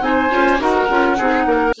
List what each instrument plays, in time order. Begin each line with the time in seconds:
0.00 bassoon C4, clarinet D#4, oboe C5, flute G#5
0.29 bassoon C#4, clarinet F4
0.59 bassoon D#4, clarinet F#4, oboe A#4, flute F#5
0.88 bassoon C#4, clarinet F4
1.17 bassoon C4, clarinet D#4, oboe G#4
1.45 bassoon A#3, oboe A#4